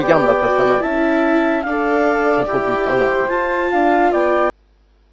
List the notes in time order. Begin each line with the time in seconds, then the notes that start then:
0.00 B3 G4 D5 G5
0.44 F#4
0.80 C#4 E4 E5 A5
1.61 D4 D5 F5
1.69 A4
2.45 E4 G4 G5
2.87 C5
3.28 F4 A5
3.70 D4 F5
4.11 B3 D5 G5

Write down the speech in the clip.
i gamla testamentet som får byta namn.